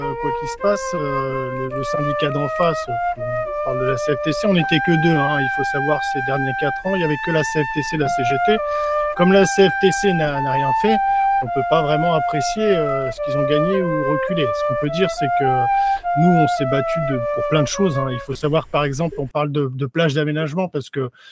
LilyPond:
\new Staff \with { instrumentName = "flute" } { \time 4/4 \tempo 4 = 105 ais'4 c''2 d''4 | dis''4 f''8 dis''8 d''2 | g''1 | a''2 f''4 d''4 |
g''2 a''4 g''4 | f''2 e''4 d''4 | c''4 d''4 e''8 f''8 g''4 | f''4 e''4 d''4 cis''4 | }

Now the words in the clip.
quoi qu'il se passe, le, syndicat d'en face, on parle de la CFTC, on n'était que deux. Hein. il faut savoir, ces derniers quatre ans, il n'y avait que la CFTC et la CGT. Comme la CFTC n'a rien fait, on peut pas vraiment apprécier euh, ce qu'ils ont gagné ou reculé. Ce qu'on peut dire, c'est que nous, on s'est battu pour plein de choses. Hein. Il faut savoir, par exemple, on parle de, de plages d'aménagement parce que